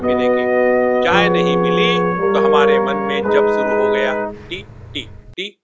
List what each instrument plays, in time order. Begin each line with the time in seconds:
0.00 tuba B3, trombone B3, horn F#4, trumpet D#5
1.09 tuba F3, horn G#4, trumpet C#5
2.16 tuba G3, trombone A#3, horn A#4
3.22 tuba G#3, trombone D#4, horn G#4, trumpet B4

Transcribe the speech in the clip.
पीने की। चाय नहीं मिली तो हमारे मन में जब शुरू हो गया टी टी टी